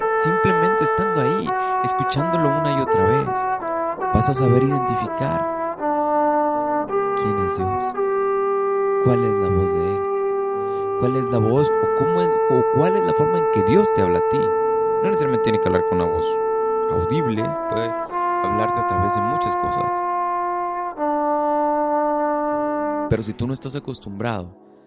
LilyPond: \new Staff \with { instrumentName = "trombone" } { \time 4/4 \tempo 4 = 83 a'2 fis'4 e'4 | a'8 fis'8 e'8 fis'8 g'8 fis'8 e'4 | d'4. g'4 fis'8 g'4~ | g'1 |
a'1~ | a'1 | e'4 f'2.~ | f'4 d'2. | }